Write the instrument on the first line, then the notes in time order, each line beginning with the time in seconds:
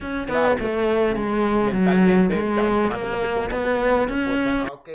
cello
0.00 C#4
0.28 B3
0.59 A3
1.16 G#3
1.72 F#3
2.33 G#3
2.91 A#3
3.51 B3
4.08 C#4